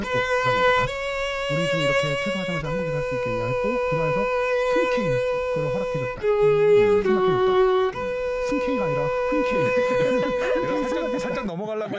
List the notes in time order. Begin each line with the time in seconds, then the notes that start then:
0.03 B4
0.87 C#5
2.64 B4
6.21 G#4
7.04 F#4
7.93 B4